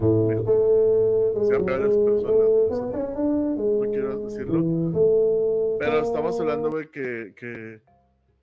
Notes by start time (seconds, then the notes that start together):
0.00 A2
0.46 A3
1.34 G#3
1.57 F#3
1.78 G#3
2.26 A3
2.69 B3
2.93 C#4
3.15 D4
3.56 G#3
4.48 E3
4.93 A3
5.84 A#3